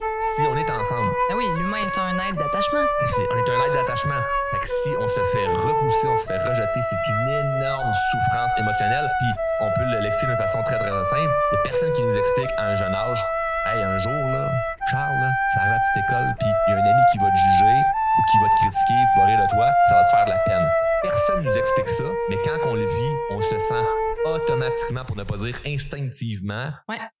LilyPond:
\new Staff \with { instrumentName = "flute" } { \time 4/4 \tempo 4 = 77 a'4 b'4 cis''4 d''4 | b'4 cis''4 b'4 a'4 | e''2 fis''2 | e''2 d''4 b'4 |
e''2. g''4~ | g''4 e''8 f''8 g''4 a''4 | g''4 f''4 e''4 d''8 c''8 | ais'2 a'4 ais'4 | }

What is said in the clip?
si on est ensemble. Ah oui, l'humain est un aide d'attachement. On est un aide d'attachement. Fait que si on se fait repousser, on se fait rejeter, c'est une énorme souffrance émotionnelle. Puis on peut le- l'expliquer d'une façon très, très simple. Il y a personne qui nous explique à un jeune âge, hey, un jour, là, Charles, là, ça arrive à la petite école, puis il y a un ami qui va te juger ou qui va te critiquer ou qui va rire de toi, ça va te faire de la peine. Personne nous explique ça, mais quand on le vit, on se sent automatiquement, pour ne pas dire instinctivement, Ouais.